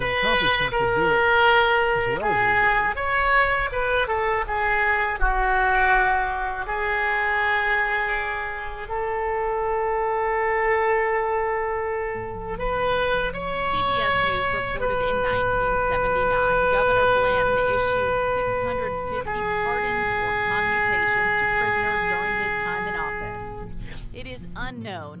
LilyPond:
\new Staff \with { instrumentName = "oboe" } { \time 4/4 \tempo 4 = 81 b'4 ais'2 gis'4 | cis''4 b'8 a'8 gis'4 fis'4~ | fis'4 gis'2. | a'1~ |
a'4 b'4 cis''2 | b'1~ | b'2 gis'2~ | gis'1 | }